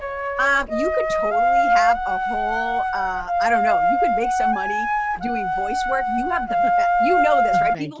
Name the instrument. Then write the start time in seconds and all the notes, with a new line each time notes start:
flute
0.00 C#5
0.68 D#5
1.31 F5
1.93 F#5
3.26 F5
4.21 F#5
4.52 G#5
5.20 F#5
6.47 F5